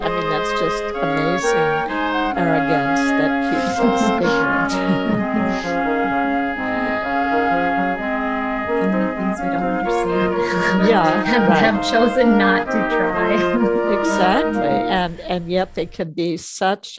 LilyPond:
<<
  \new Staff \with { instrumentName = "flute" } { \time 4/4 \tempo 4 = 128 dis''2 f''4 g''4 | gis''8 fis''8 f''4. dis''8 f''4~ | f''4 cis''4 dis''2 | f''2 dis''4 f''4~ |
f''4 dis''2. | f''4. dis''8 cis''4 dis''4 | g''4 f''2 dis''4~ | dis''4 d''4 dis''4 f''4 | }
  \new Staff \with { instrumentName = "oboe" } { \time 4/4 c''2 cis''2 | c''4 gis'2. | c''4 f'4 ais'4 gis'4~ | gis'1~ |
gis'1~ | gis'4 cis''8 c''8 ais'4. gis'8 | ais'8 g'8 c''4 ais'8 gis'8 g'4 | c''4 ais'2. | }
  \new Staff \with { instrumentName = "clarinet" } { \time 4/4 gis'2. ais'4 | dis'4 cis'2. | c'4 cis'2 c'4 | cis'2 c'4 cis'4~ |
cis'4 c'4. cis'8 dis'8 c'8 | cis'8 dis'8 f'2 dis'4~ | dis'2 d'4 dis'4 | f'2 dis'2 | }
  \new Staff \with { instrumentName = "bassoon" } { \time 4/4 gis2 cis'4 ais4 | gis4 cis4 cis'4. c'8 | ais8 a8 ais8 gis8 fis4 gis8 fis8 | f8 dis8 cis4 gis,4 cis8 dis8 |
f8 fis8 gis4. ais8 c'8 gis8 | cis'8 c'8 ais4. gis8 g8 f8 | dis4 gis4 ais4 c'8 ais8 | a8 f8 ais8 gis8 g8 dis8 ais,4 | }
>>